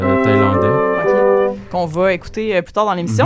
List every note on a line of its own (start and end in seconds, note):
0.00 1.01 C4
0.00 0.52 C4
0.00 0.50 G4
0.00 0.51 E5
0.50 1.02 F#3
0.50 1.01 A4
0.50 1.53 D5
1.02 1.53 G3
1.02 1.54 B3
1.02 1.53 G4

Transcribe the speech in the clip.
thaïlandais. OK. Qu'on va écouter plus tard dans l'émission.